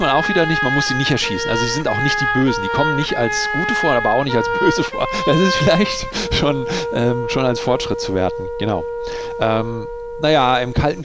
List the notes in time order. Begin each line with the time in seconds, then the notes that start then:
0.00 G#4
1.22 A#4
1.85 G#4
2.45 A#4
3.07 G#4
4.28 A#4
4.91 C5
6.13 A#4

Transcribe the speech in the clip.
man auch wieder nicht. Man muss sie nicht erschießen. Also sie sind auch nicht die Bösen. Die kommen nicht als Gute vor, aber auch nicht als Böse vor. Das ist vielleicht schon, ähm, schon als Fortschritt zu werten. Genau. Ähm, naja, im Kalten